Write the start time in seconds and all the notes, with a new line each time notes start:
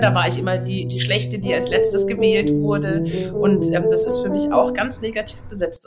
0.00 B2
1.45 B3
1.71 A3
1.91 G3
2.17 A3
2.41 D3
2.86 E3
3.12 F#3
3.32 G#3
3.58 E3
3.81 A3
4.06 B3
4.29 D4
4.53 B3